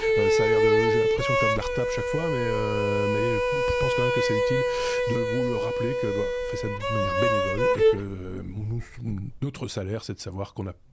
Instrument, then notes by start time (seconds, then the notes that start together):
violin
0.00 A4
1.18 C#5
1.60 B4
6.80 C#5
7.57 B4
7.78 A4